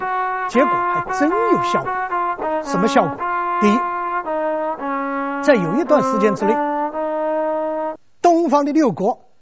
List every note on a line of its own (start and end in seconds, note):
0.00 0.52 F#4
0.53 1.06 F4
1.08 1.30 F#4
1.30 1.83 F4
1.85 2.10 F#4
2.10 2.37 F4
2.42 2.64 D#4
2.64 3.17 C#4
3.19 4.24 F4
4.24 4.77 D#4
4.79 5.85 C#4
5.86 6.39 C4
6.39 6.92 D4
6.92 7.96 D#4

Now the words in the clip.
结果还真有效果。什么效果？第一，在有一段时间之内，东方的六国